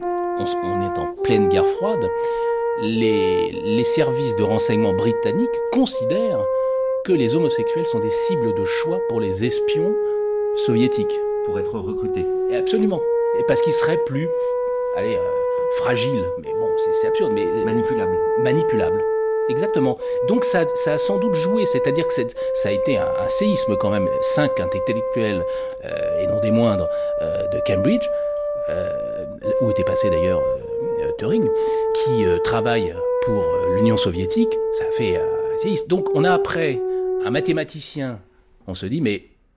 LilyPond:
\new Staff \with { instrumentName = "horn" } { \time 4/4 \tempo 4 = 51 f'4 g'8 ais'4 a'8 ais'4~ | ais'4 c''4 ais'2 | gis'2 fis'4 ais'4 | b'2 a'2~ |
a'4 b'2 c''4~ | c''2 d''2~ | d''4 c''4 ais'8 a'4. | b'4 a'4. g'8 fis'4 | }